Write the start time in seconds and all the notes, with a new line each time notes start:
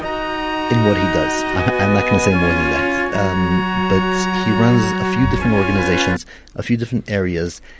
0.00 D#4 F#4 D#5 A#5
1.56 B3 G#5
2.31 C#4 F4 C#5
3.07 F#3 F#4 A#5
5.40 C#4 F4 G#5
5.77 B4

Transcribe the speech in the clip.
in what he does. I'm, not going to say more than that. Um, but he runs a few different organizations, a few different areas.